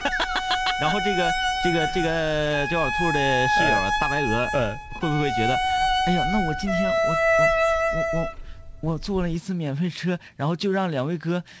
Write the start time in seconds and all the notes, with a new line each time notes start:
0.00 F#5
2.52 G#5
5.00 F#5
6.66 E5